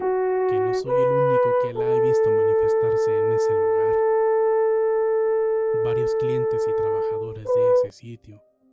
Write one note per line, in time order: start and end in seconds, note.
0.00 0.85 F#4
0.86 1.73 B4
1.75 7.44 A4
7.45 7.89 B4